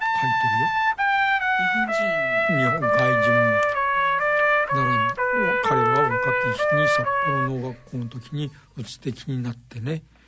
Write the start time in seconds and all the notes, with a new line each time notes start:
0.00 A5
0.97 G5
1.40 F#5
1.87 E5
2.81 D5
3.74 C#5
4.19 D5
4.67 C#5
5.17 B4
5.64 A4
6.09 B4
6.58 D5
7.04 C#5